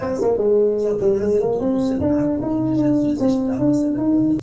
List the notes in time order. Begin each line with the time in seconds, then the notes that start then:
0.01 C4
0.21 A#3
0.37 G#3
1.00 G3
1.20 G#3
1.40 A#3
1.59 C4
2.00 D4
2.41 D#4
2.76 D4
3.19 C4
3.58 D4
3.97 D#4